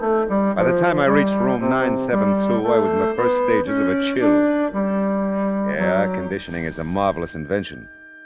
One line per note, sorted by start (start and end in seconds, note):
0.00 0.26 A3
0.29 0.55 G3
0.57 1.06 F3
1.06 1.58 G3
1.59 2.11 C3
2.11 2.62 G3
2.62 3.14 A3
3.16 3.65 B3
3.65 4.17 C#4
4.20 4.72 D4
4.73 5.77 G3
5.78 6.30 F#3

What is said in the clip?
By the time I reached room 972, I was in the first stages of a chill. Yeah, air conditioning is a marvelous invention.